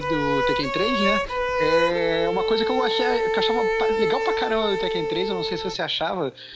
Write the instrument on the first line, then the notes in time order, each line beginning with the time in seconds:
violin
0.00 B4
0.63 C#5
1.28 B4
1.92 A4